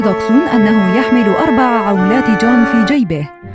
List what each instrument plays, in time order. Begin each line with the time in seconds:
0.00 double bass A3, horn A4, trumpet C#5, clarinet E5
1.93 double bass D4, trumpet D5, clarinet F#5
2.45 double bass C#4